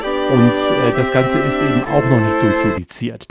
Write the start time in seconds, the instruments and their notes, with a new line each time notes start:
0.00 bassoon B3, viola D4, trumpet G4, violin D5
0.92 bassoon C4, viola C4, violin E5
1.39 viola D4
1.85 bassoon A3, viola E4, trumpet A4, violin C5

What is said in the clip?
Und äh, das Ganze ist eben auch noch nicht durchjudiziert.